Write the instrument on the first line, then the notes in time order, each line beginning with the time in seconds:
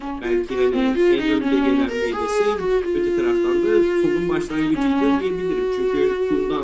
viola
0.00 C#4
0.23 F4
0.49 F#4
0.72 C4
0.95 F4
1.17 D#4
1.40 C#4
1.89 A#4
2.12 G#4
2.58 F#4
2.83 F4
4.49 D#4
4.74 C#4
5.21 F#4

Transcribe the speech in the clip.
belki hani en önde gelen meyvesi öte taraftan da sonun başlangıcıydı diyebilirim. Çünkü Kuhn'dan